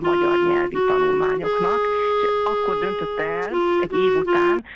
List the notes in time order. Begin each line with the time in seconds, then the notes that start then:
0.02 F4
0.71 F#4
1.41 G#4
3.51 F4
3.90 F#4
4.24 F4